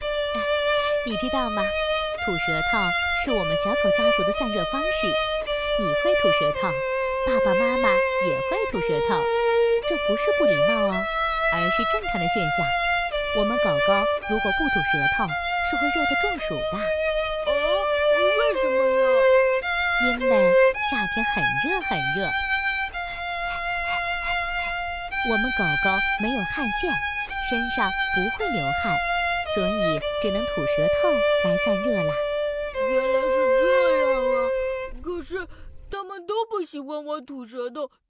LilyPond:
\new Staff \with { instrumentName = "violin" } { \time 4/4 \tempo 4 = 55 d''4 dis''4 f''4 d''4 | dis''4 d''4 c''2 | ais'4 d''4 e''4 f''4 | d''4 g''4 f''4 dis''4 |
d''4 c''4 f''8 c''8 gis''4 | g''4 f''2 g''4 | gis''4 g''4 f''4 dis''8 d''8~ | d''2 c''2 | }